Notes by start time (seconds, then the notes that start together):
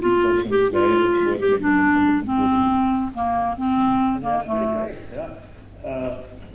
0.00 F4
0.49 G4
0.71 F4
1.38 G4
1.59 D4
2.23 C4
3.13 A#3
3.56 C4
4.21 A#3
4.45 A3